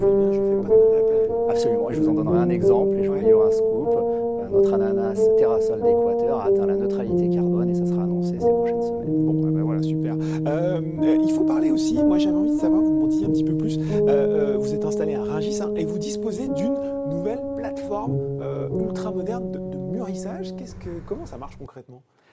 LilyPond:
\new Staff \with { instrumentName = "tuba" } { \time 4/4 \tempo 4 = 93 g4 a4 ais4 dis8 f8 | g4 a4 ais4 g4 | a4 ais4 g4 f4~ | f4 ais4 dis2~ |
dis4 dis'4. d'4 dis'8~ | dis'8 dis4 gis2~ gis8~ | gis4. cis'2~ cis'8 | cis4 fis2. | }